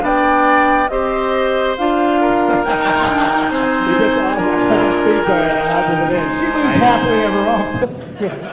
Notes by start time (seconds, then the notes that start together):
0.00 B3 D4 D5 G5
0.88 C4 G4 C5 D#5
1.76 D4 F4 F5
2.20 A#4
2.64 D#4 G5
3.07 D4
3.29 D#4
3.50 C4 C5 G#5
4.36 D4 F4 A#4
5.24 D#4 G5
6.11 G#3 C5 G#5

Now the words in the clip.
out. He just asked, I haven't seen Diana. How does it end? she lives happily ever after.